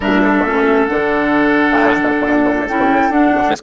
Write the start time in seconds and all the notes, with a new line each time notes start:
0.00 G3 D4 A#4 E5
0.23 A4
0.45 A3 C#4
0.86 D3 D4 F#5
2.24 D4
2.68 C#4 E4 G5
3.09 D4 F#5